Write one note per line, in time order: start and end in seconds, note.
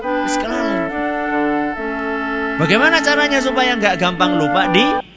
0.00 0.43 B3
0.00 0.45 D4
0.00 0.44 B4
0.00 0.46 G5
0.45 0.90 C#4
0.45 0.89 E4
0.45 4.60 A4
0.45 0.88 E5
0.88 1.30 D4
0.88 1.76 D4
0.88 1.74 F#5
1.30 1.73 D3
1.74 4.16 A3
1.74 4.15 C#4
1.74 4.13 E5
4.16 5.00 D4
4.16 4.60 D4
4.16 4.61 F5
4.60 5.00 B3
4.60 5.00 D5
4.60 5.00 G5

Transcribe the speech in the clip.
wis kelalen. Bagaimana caranya supaya nggak gampang lupa di